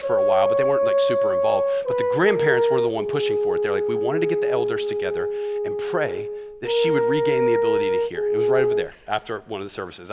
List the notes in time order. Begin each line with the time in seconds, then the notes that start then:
0.00 C#5
1.85 B4
2.22 A#4
2.94 G#4
6.64 A#4
8.13 G#4